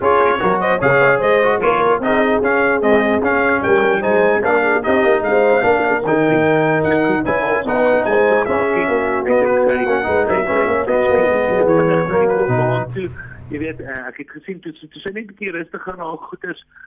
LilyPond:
<<
  \new Staff \with { instrumentName = "trumpet" } { \time 4/4 \tempo 4 = 149 cis''4. dis''8 f''4 dis''4 | cis''4 dis''4 f''4 dis''4 | f''4 g''4 gis''4 f''4 | dis''4 f''2 g''4~ |
g''4 fis''4 gis''4 fis''4 | gis''4 e''2 dis''8 b'8 | fis''4. e''4. dis''4~ | dis''4 cis''4. b'4. | }
  \new Staff \with { instrumentName = "horn" } { \time 4/4 gis'4 ais'8 c''8 cis''4 c''4 | ais'4 gis'2.~ | gis'4 ais'4 c''4 ais'8 gis'8 | g'4 c''4 ais'2~ |
ais'2 b'8 ais'8 b'4 | c''4 gis'4 fis'2~ | fis'4 b'8 ais'8 b'8 cis''8 fis'4 | gis'2 fis'2 | }
  \new Staff \with { instrumentName = "trombone" } { \time 4/4 f'4 fis'4 gis'4. fis'8 | f'4 dis'4 cis'4 gis4 | cis'2 dis'4 d'4 | dis'2 d'4 dis'4~ |
dis'2 e'4 dis'4~ | dis'4 cis'2 b4~ | b8 cis'8 dis'4 cis'4 b4~ | b2 ais4 dis'4 | }
  \new Staff \with { instrumentName = "tuba" } { \time 4/4 cis'4 fis4 cis4 gis4 | ais4 c'4 cis'4 c'4 | cis'4 g4 gis4 ais4 | c'8 ais8 gis4 ais4 dis4~ |
dis4 dis'4 cis'4 b4 | gis4 cis'4 ais4 b4~ | b8 ais8 gis8 fis8 gis8 ais8 b8 ais8 | gis8 fis8 e4 fis4 b,4 | }
>>